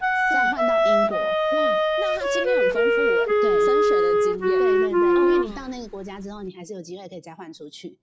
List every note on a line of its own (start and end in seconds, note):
0.00 0.55 F#5
0.56 1.10 E5
1.10 2.19 D#5
2.20 2.45 C#5
2.45 2.72 B4
2.74 3.26 A#4
3.26 4.35 G#4
4.39 4.90 F#4
4.90 5.44 F4